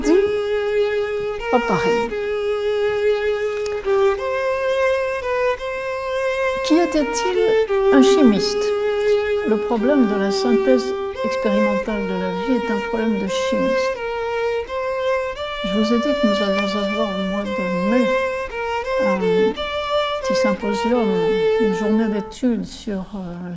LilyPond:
\new Staff \with { instrumentName = "violin" } { \time 4/4 \tempo 4 = 86 gis'2 ais'4 gis'4~ | gis'4. g'8 c''4. b'8 | c''2 ais'8 a'8 g'4 | gis'2 g'2 |
c''4 ais'2 c''4 | ais'4 c''4 d''2~ | d''4 c''4. ais'8 c''8 a'8 | d''4 c''8 ais'8 a'2 | }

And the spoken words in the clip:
dit Oparine Qui était-il un chimiste? Le problème de la synthèse expérimentale de la vie est un problème de chimiste. Je vous ai dit que nous allons avoir au mois de mai un petit symposium, une journée d'études sur euh,